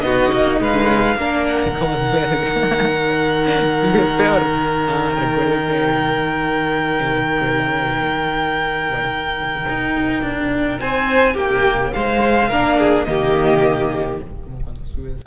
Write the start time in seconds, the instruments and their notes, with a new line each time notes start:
0.00 cello B3, viola D#4, violin F#4 D#5
0.32 cello A#3
0.60 cello G#3, violin B4 F5
1.15 cello A#3, viola D4, violin A#4
1.46 violin F#5
1.72 cello D#3, viola D#4
5.12 violin G5
9.69 cello D#4
10.22 cello D4
10.79 cello C4, violin C5 G#5
11.33 cello A#3, violin G4 G5
11.93 cello G#3, violin C5 F5
12.48 cello A#3, viola D4, violin A#4
12.77 violin G#4
13.04 cello D#3, viola A#3, violin G4 D#5